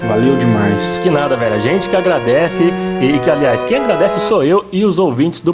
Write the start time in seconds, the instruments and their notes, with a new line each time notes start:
0.00 cello F3, saxophone F4, violin A4, clarinet C5
1.23 cello A#3, violin A#4, clarinet C#5
2.46 cello F#3, saxophone F#4
3.09 cello B3, violin B4, clarinet D#5
3.70 cello A#3, saxophone G#4, clarinet E5
4.01 cello G#3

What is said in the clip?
Valeu demais. Que nada, velho. A gente que agradece e que, aliás, quem agradece sou eu e os ouvintes do